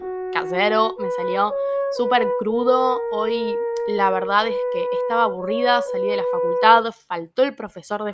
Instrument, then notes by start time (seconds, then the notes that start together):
horn
0.00 F#4
0.96 B4
1.47 C#5
1.95 B4
2.45 A#4
4.39 B4
5.38 C#5
5.86 B4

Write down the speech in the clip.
Casero, me salió súper crudo. Hoy la verdad es que estaba aburrida, salí de la facultad, faltó el profesor de